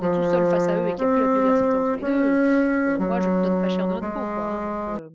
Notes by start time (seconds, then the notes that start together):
0.00 F3
0.97 C4
2.01 C#4
2.99 F#3
4.00 G#3